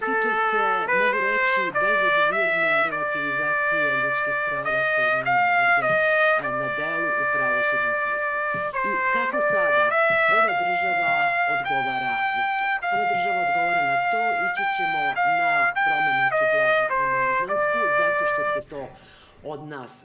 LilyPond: \new Staff \with { instrumentName = "trumpet" } { \time 4/4 \tempo 4 = 103 a'4. b'8 c''4 d''4 | e''4 d''2. | dis''4 f''4 dis''4 d''4~ | d''2. c''4 |
d''4 e''4 f''2 | g''2 f''2~ | f''4 g''4 f''4 g''4 | dis''4 c''4 d''2 | }